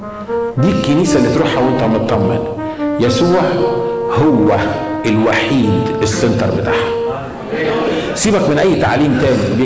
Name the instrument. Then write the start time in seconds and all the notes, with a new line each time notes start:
bassoon
0.00 G#3
0.26 A#3
0.56 C4
1.03 D4
1.55 D#4
2.05 D#3
2.55 D#4
2.77 D4
3.04 C4
3.58 A#3
4.60 D#4
5.61 A3
6.12 F3
6.64 A#3